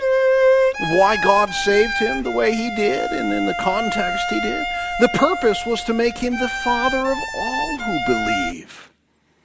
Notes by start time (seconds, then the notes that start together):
0.00 C5
0.74 G#5
1.46 G5
2.24 F5
6.31 G5
7.04 A5
7.78 F5